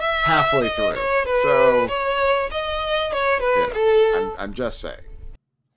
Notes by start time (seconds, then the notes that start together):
0.00 E5
0.61 D#5
0.95 C#5
1.25 B4
1.88 C#5
2.51 D#5
3.12 C#5
3.39 B4
3.73 A4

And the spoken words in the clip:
halfway through. So, you know, I'm I'm just saying.